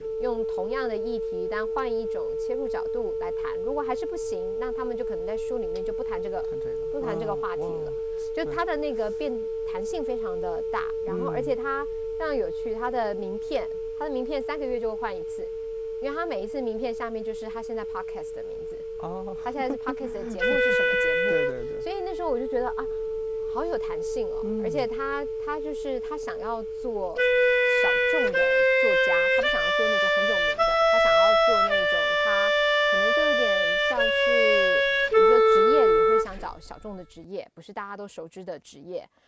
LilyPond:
\new Staff \with { instrumentName = "clarinet" } { \time 4/4 \tempo 4 = 53 a'1~ | a'1~ | a'1~ | a'1~ |
a'2 b'4 a'4~ | a'1 | b'4 c''4 d''4 e''4 | d''2 cis''4 a'4 | }